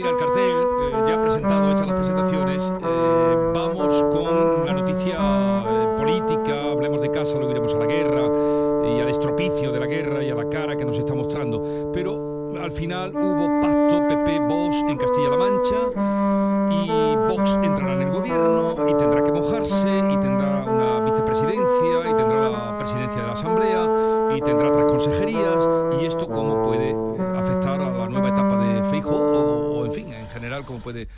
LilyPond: \new Staff \with { instrumentName = "bassoon" } { \time 4/4 \tempo 4 = 64 b4 a8 g8 fis4 e4 | d8 e8 fis8 g8 a4 d4~ | d1~ | d2 d'2 |
b4 g4 a8 g8 fis8 e8 | d4 g4 a4 b8 a8 | gis4 a4 d4 e4 | a,4 fis4 g4 d4 | }